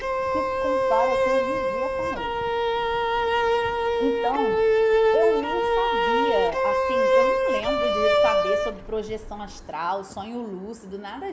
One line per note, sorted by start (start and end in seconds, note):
0.00 2.15 C5
2.15 4.33 A#4
4.35 5.42 A4
5.42 6.52 A#4
6.53 7.62 C5
7.63 8.72 D5